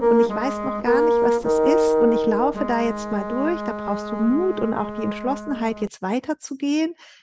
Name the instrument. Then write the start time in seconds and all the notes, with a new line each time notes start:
bassoon
0.00 A#3
0.28 G#3
0.84 A#3
1.43 D#3
2.54 G#3